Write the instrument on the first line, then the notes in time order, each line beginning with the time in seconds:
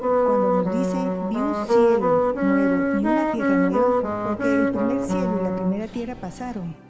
bassoon
0.00 B3
0.64 F#3
1.32 G#3
1.67 A#3
1.99 B3
2.34 C#4
3.03 D#4
3.37 C#4
3.71 B3
4.02 G#3
4.38 C#4
4.73 C#3
5.08 F#3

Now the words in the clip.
Cuando nos dice, vi un cielo nuevo y una tierra nueva, porque el primer cielo y la primera tierra pasaron.